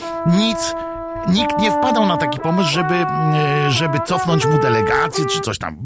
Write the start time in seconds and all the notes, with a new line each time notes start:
0.00 E4
1.35 D4
2.39 E4
2.74 F#4
3.74 E4
4.10 F#4
4.28 G4
4.41 A4
5.13 G4